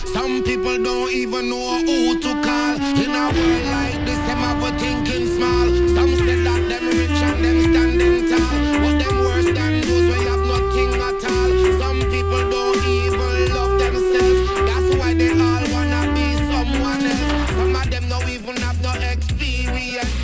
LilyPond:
\new Staff \with { instrumentName = "viola" } { \time 4/4 \tempo 4 = 108 fis'2. e'4 | d'4 cis'8 d'8 e'8 cis'8 d'4~ | d'4~ d'16 f'2~ f'8.~ | f'16 e'8 d'8 e'4 f'8 e'8 d'8.~ |
d'16 g'8 f'8 dis'8 f'8 g'4.~ g'16~ | g'16 fis'4 g'2~ g'8. | fis'16 g'8. fis'4 g'8 fis'8 e'4 | d'2 cis'4 d'8 fis'8 | }